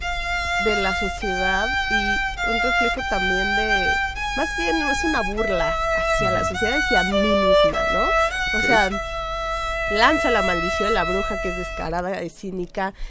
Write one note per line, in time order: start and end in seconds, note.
0.01 1.19 F5
1.21 2.37 G5
2.37 2.96 F5
2.98 4.15 G5
4.15 5.34 G#5
5.37 6.53 E5
6.53 7.11 F#5
7.11 7.71 D5
7.73 8.30 E5
8.30 8.90 F#5
8.91 11.88 E5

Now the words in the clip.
de la sociedad y un reflejo también de... Más bien es una burla hacia la sociedad hacia mí misma, ¿no? O sea, lanza la maldición, la bruja que es descarada, es cínica,